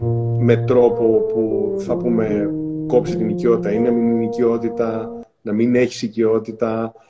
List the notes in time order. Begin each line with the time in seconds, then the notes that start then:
0.00 A#2
0.77 A#3
1.11 A3
1.49 G3
1.87 F3
2.27 D#3
3.05 F3
3.73 A#3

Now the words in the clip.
με τρόπο που θα πούμε κόψει την οικειότητα ή να μην είναι οικειότητα, να μην έχεις οικειότητα,